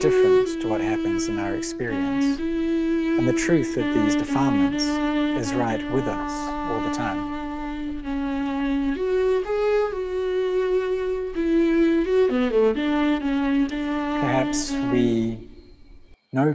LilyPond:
\new Staff \with { instrumentName = "viola" } { \time 4/4 \tempo 4 = 127 fis'4 e'2. | cis'4 e'2. | d'4 cis'4 d'4. cis'8 | d'1~ |
d'4 cis'2 fis'4 | gis'4 fis'2. | e'4. fis'8 b8 a8 d'4 | cis'4 d'2 cis'4 | }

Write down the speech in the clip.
different to what happens in our experience. And the truth of these defilements is right with us all the time. Perhaps we know